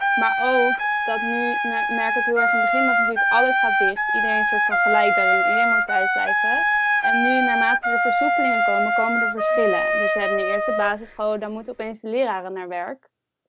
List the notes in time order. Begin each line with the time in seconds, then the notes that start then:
0.00 G5
0.78 G#5
2.35 F5
3.15 G5
3.95 G#5
4.70 F5
5.88 F#5
6.26 G#5
7.02 G5
7.82 F5
9.37 D#5